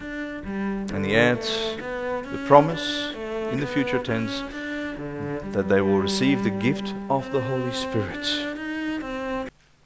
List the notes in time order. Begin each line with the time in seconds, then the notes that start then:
0.00 D4
0.44 G3
0.91 D3
1.33 A3
1.80 B3
2.24 C#4
2.72 D4
3.13 A3
3.60 B3
4.06 C#4
4.51 D4
4.97 D3
5.42 G3
7.19 C4
8.11 D4
8.56 D#4
9.01 C4